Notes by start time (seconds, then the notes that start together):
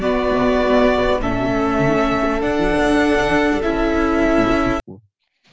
0.00 B3 F#4 D5
1.21 A3 C#4 A4 E5
2.41 D4 F#5
3.62 C#4 E4 E5